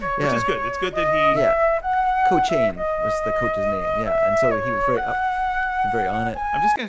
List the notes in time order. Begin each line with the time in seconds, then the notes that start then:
0.01 C#5
0.92 D#5
1.35 E5
1.81 F#5
2.48 E5
2.76 D#5
4.05 E5
4.51 C#5
4.96 F#5
6.35 G#5